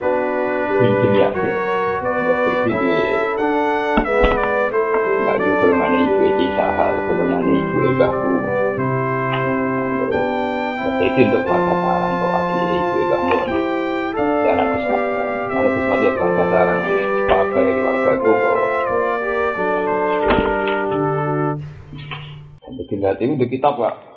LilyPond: <<
  \new Staff \with { instrumentName = "trumpet" } { \time 4/4 \tempo 4 = 89 b'2 cis''4 d''4 | e''4 fis''4 e''8 d''8 c''4 | d''8 c''8 b'2 c''4 | d''4 c''2 g''4~ |
g''4 a''2. | g''4 f''2 e''4 | d''2 e''4 f''8 e''8 | d''4. c''8 ais'4 a'4 | }
  \new Staff \with { instrumentName = "horn" } { \time 4/4 fis'4 b'4 ais'4 b'4 | a'2 b'4 a'4~ | a'4 g'2.~ | g'1 |
c''1~ | c''4 d''2 c''4~ | c''4 b'4 c''2~ | c''8 ais'8 a'4. g'4 fis'8 | }
  \new Staff \with { instrumentName = "trombone" } { \time 4/4 d'2 fis'2 | e'4 d'4 b4 e'4 | d'2. g8 c'8~ | c'8 b8 e'2 d'4 |
e'4 f'2. | g'4 a'4 g'2 | a'4 g'2 f'4~ | f'8 g'8 d'2. | }
  \new Staff \with { instrumentName = "tuba" } { \time 4/4 b4 g4 fis4 b4 | cis'4 d'4 gis4 a8 g8 | fis4 g4. f8 e8 c8 | g4 c4 c'4 b4 |
c'4 f2 f'4 | e'4 d'8 c'8 b4 c'4 | f4 g4 c'4 a4 | ais4 fis4 g4 d4 | }
>>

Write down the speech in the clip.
bin Dimyati. Mbak Beji duwe Mbak Yu golongan ibu Eki Saha, golongan ibu. Nah, Terus Mbak Beji untuk keluarga sarang, untuk adik ibu Ebahmun. Dia anak Gusmat. Anak Gusmat ya keluarga sarang. Pak Bayi keluargaku kok. Untuk Dimyati itu kitab Pak.